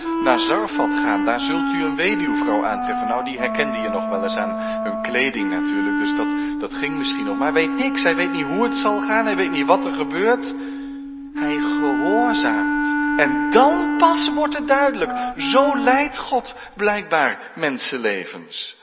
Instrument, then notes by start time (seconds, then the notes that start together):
clarinet
0.00 E4
0.69 D4
1.33 C#4
2.03 D4
2.67 B3
3.34 A3
5.34 D4
6.68 C#4
11.32 D4
15.00 B3
15.36 C#4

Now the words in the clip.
naar Zarfat gaan. Daar zult u een weduwvrouw aantreffen. Nou, die herkende je nog wel eens aan hun kleding natuurlijk. Dus dat, dat ging misschien nog. Maar hij weet niks. Hij weet niet hoe het zal gaan. Hij weet niet wat er gebeurt. Hij gehoorzaamt. En dan pas wordt het duidelijk. Zo leidt God blijkbaar mensenlevens.